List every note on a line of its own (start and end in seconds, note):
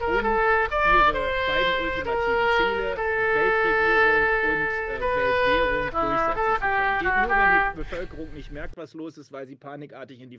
0.00 0.23 A#4
0.23 0.68 A4
0.71 1.13 D5
1.13 2.04 C5
2.05 2.96 A#4
2.96 5.00 A4
5.00 5.91 B4
5.92 6.35 E4
6.35 6.57 A4
6.61 7.03 G4
7.03 7.26 F#4
7.28 7.74 G4